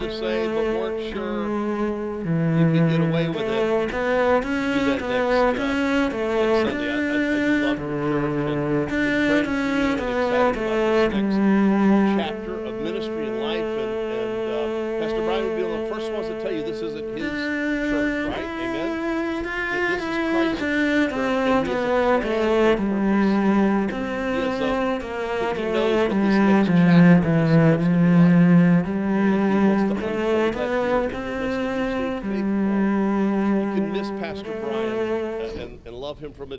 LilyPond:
\new Staff \with { instrumentName = "cello" } { \time 4/4 \tempo 4 = 54 a4 gis4 e4 a8 b8 | cis'8 b8 cis'8 a8 d'4 d4 | d'8 cis'8 b8 a8 g4 a4~ | a2.~ a8 d'8~ |
d'8 e'4 f'8 e'8 d'8 c'8 b8 | a8 g4 c'4 ais8 a8 g8 | f8 e8 f4 g4 a8 b8 | c'4 g2 a4 | }